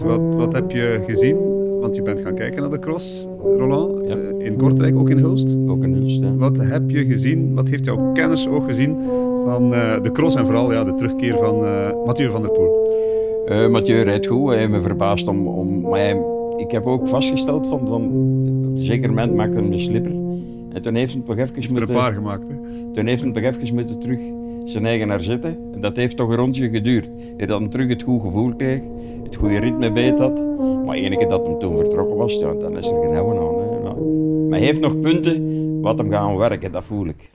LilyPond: \new Staff \with { instrumentName = "tuba" } { \time 4/4 \tempo 4 = 53 e8 fis8 g4 fis4 g4 | c2. c'4 | b4 c'4 ais4 a4 | g4 f4 ais4 c'4 |
c4 f4 ais2~ | ais1~ | ais2 dis'8 d'8 c'8 ais8 | gis4 ais4 dis2 | }